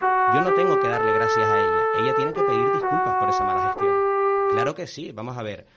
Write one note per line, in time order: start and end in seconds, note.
0.01 0.46 F#4
0.46 0.92 G4
0.92 2.33 A4
2.35 2.82 G4
2.82 3.76 F#4
3.78 4.68 G4